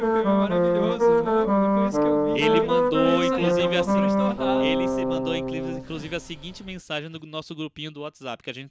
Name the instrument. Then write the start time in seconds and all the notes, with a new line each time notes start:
bassoon
0.00 A3
0.23 G3
0.48 F3
0.98 A#3
1.24 A3
1.45 G3
1.91 D3
2.39 A3
2.67 B3
2.92 C4
3.40 F3
3.85 G3
4.36 C3